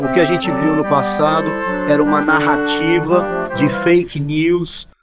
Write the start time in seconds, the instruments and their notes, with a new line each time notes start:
0.00 bassoon C4, clarinet C4, oboe G4, flute E5
0.42 bassoon F#3, oboe A4, flute D5
0.82 bassoon G3, clarinet B3, oboe G4
1.23 clarinet E4, oboe A4, flute C5
1.65 bassoon F#3, clarinet D4
2.04 bassoon G3, oboe G4, flute A#4
2.25 bassoon D3, oboe F#4, flute A4
3.07 bassoon G3, clarinet A#3, oboe D4, flute G4
3.28 bassoon F3, clarinet A3
3.47 bassoon E3, clarinet G3, oboe G4, flute C5
3.72 oboe F4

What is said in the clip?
O que a gente viu no passado era uma narrativa de fake news,